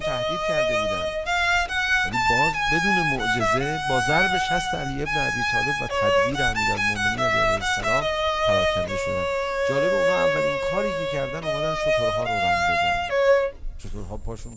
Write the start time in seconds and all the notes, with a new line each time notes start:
0.01 D#5
1.25 F5
1.68 F#5
2.12 A5
2.53 G#5
3.19 F#5
3.40 E5
3.60 F#5
5.05 G#5
5.89 C#5
6.34 F#5
6.54 A5
6.76 G#5
6.95 F#5
7.17 E5
7.61 F#5
7.83 E5
8.01 D#5
8.88 C#5
11.42 D#5
12.25 F5
13.09 C#5